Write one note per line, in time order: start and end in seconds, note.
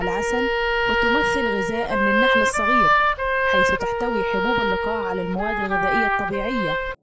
0.00 1.88 A#4
1.89 2.52 C5
2.52 3.16 D5
3.17 3.79 C5
3.79 5.37 A#4
5.38 5.69 G#4
5.69 6.32 G4
6.32 6.95 C5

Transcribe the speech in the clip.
العسل وتمثل غذاء للنحل الصغير حيث تحتوي حبوب اللقاح على المواد الغذائية الطبيعية